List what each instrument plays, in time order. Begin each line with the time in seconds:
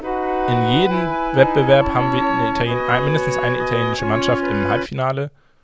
0.00 bassoon D#4, clarinet F#4, oboe B4, flute F#5
0.87 clarinet E4, bassoon E4, flute G#5
1.33 bassoon D#4
1.77 bassoon C#4, oboe C#5, flute A5
2.63 bassoon B3, clarinet F#4, oboe D#5, flute G#5
3.12 oboe C#5
3.58 oboe D#5
3.97 bassoon C#4, clarinet F4, oboe C#5
4.42 oboe B4